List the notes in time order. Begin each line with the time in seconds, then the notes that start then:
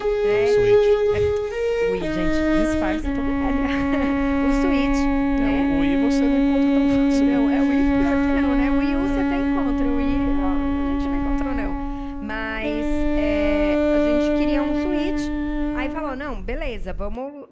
0.00 G#4
1.51 A#4
2.01 D#4
3.03 C#4
12.62 D4